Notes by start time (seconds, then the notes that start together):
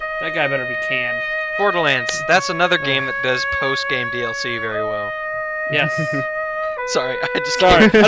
0.00 D#5
2.34 C#5
4.71 D#5
6.76 B4